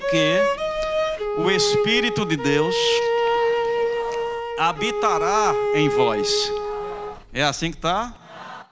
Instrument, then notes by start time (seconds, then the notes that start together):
violin
0.00 C#5
0.57 D#5
1.18 G#4
2.37 A#4
4.75 G#4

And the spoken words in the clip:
que o Espírito de Deus habitará em vós. É assim que está?